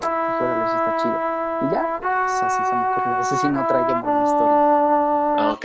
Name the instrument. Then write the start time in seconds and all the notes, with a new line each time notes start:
trombone
0.02 E4
2.02 F#4
3.54 E4
4.04 D4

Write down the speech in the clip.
Dije, órale, eso está chido. Y ya, pues así se me ocurrió. Ese sí no traigo como una historia. Ok.